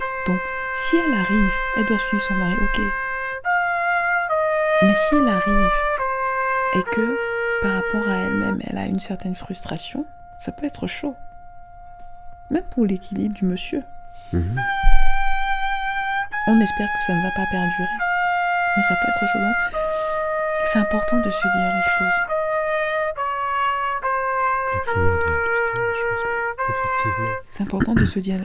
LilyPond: \new Staff \with { instrumentName = "trumpet" } { \time 4/4 \tempo 4 = 70 c''1 | f''4 dis''4 d''4 c''4 | ais'2 f''2~ | f''1~ |
f''4 g''2 gis''4~ | gis''4 f''2 dis''4~ | dis''4 f''4 dis''4 cis''4 | c''4 ais'2 c''4 | }